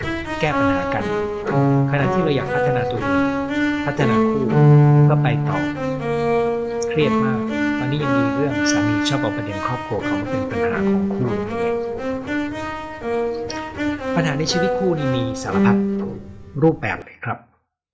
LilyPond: \new Staff \with { instrumentName = "double bass" } { \time 4/4 \tempo 4 = 120 e'8 dis'8 cis'4 gis4 cis4 | fis4 b4 cis'4 d'4 | a4 d2 d'8 c'8 | ais2 a4 d'4 |
cis'4 d'2 dis'4 | d'8 c'8 ais8 g4 gis8 ais4 | c'8 d'8 dis'4 ais4 dis'8 d'8 | c'4 b4 c'4 g4 | }